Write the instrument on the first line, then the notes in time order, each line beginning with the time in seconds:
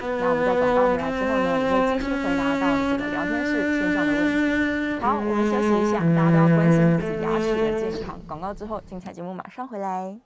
cello
0.00 B3
0.99 C4
2.01 C#4
2.99 D4
5.03 G#3
5.99 E3
7.00 A3